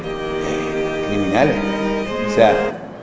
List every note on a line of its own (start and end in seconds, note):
0.00 1.37 D#3
0.00 1.36 A#3
0.00 1.39 G4
0.00 2.71 D#5
1.37 2.05 G3
1.37 2.05 D#4
1.37 2.05 A#4
2.05 2.40 G#3
2.05 2.71 G#4
2.05 2.71 C5
2.40 2.71 A#3